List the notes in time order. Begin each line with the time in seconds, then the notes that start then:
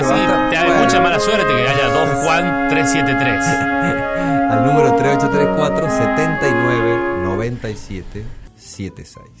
0.00 C4 D#4 D#5 G#5
0.55 C#4 F4 C#5 F5
0.83 F#4
1.10 G#3 G#4 C5 D#5
1.62 C#3 C#5 F5
2.19 C#4 G#4
3.68 C#4
3.98 D#5
4.25 F5
4.48 C4
4.73 A#3 A#4
5.02 G#3
5.30 F#3 D#5
5.82 G#3 C4 G#4
6.35 C#3 F4 C#5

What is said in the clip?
nombre sí, basta. te da Bueno. mucha mala suerte que haya dos Juan 373. al número 3834 79 97 76.